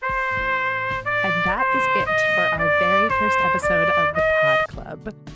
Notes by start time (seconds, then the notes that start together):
0.01 C5
1.04 D5
1.58 C5
2.06 D#5
2.58 D5
3.09 C5
3.62 D5
4.14 D#5